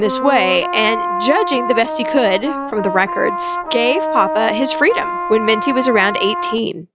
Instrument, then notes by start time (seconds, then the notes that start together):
trombone
0.00 C4
0.60 F4
1.83 D#4
2.42 C#4
2.74 D#4
3.05 F4
3.65 D#4
4.88 F4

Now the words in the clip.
this way and, judging the best he could from the records, gave Papa his freedom when Minty was around 18.